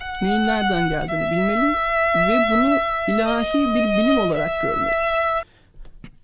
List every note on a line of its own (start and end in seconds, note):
0.00 1.08 F#5
1.08 3.25 E5
3.25 4.34 D#5
4.34 5.43 E5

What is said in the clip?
neyin nereden geldiğini bilmeli ve bunu ilahi bir bilim olarak görmeli.